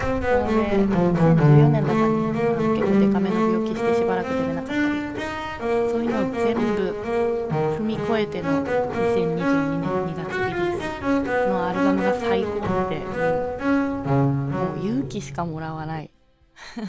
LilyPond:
\new Staff \with { instrumentName = "double bass" } { \time 4/4 \tempo 4 = 128 c'8 b8 a8 g8 f8 e8 d4 | a4 ais8 a8 g4 a4 | ais4 c'4 d'4 dis'4 | ais4 c'8 ais8 gis4 ais4 |
dis4 gis4 cis'8 b8 ais4 | cis'4 fis4 fis'8 f'8 dis'8 cis'8 | b4 cis'8 b8 ais8 gis8 fis4 | b4 cis'4 cis4 fis4 | }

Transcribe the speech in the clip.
その上2014年だかにあの結構デカめの病気してしばらく出れなかったり そういうのを全部踏み越えての 2022年2月リリース のアルバムが最高ってもうもう勇気しかもらわない。